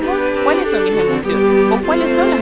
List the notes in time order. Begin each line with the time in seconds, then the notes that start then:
0.00 B3 D4 G4 B4
0.34 C4
0.62 D4 A4
0.91 D3 F#4
1.06 C4
1.22 G3 B3 G4
1.82 A3 C4 F4 C5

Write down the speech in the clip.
cuáles son mis emociones o cuáles son las